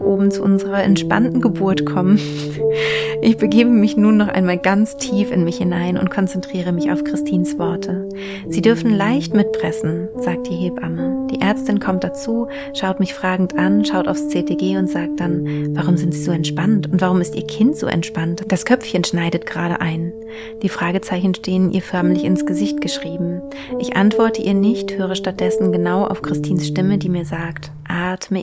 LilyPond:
\new Staff \with { instrumentName = "tuba" } { \time 4/4 \tempo 4 = 71 g4 e4 d4 a4 | d'4 cis'4 b4 cis'4 | d'4 g4 e4 a4 | b4 c'4 cis'2 |
d'2 d2 | a1~ | a2 d'4 cis'4 | b8 a8 g4 a4 d4 | }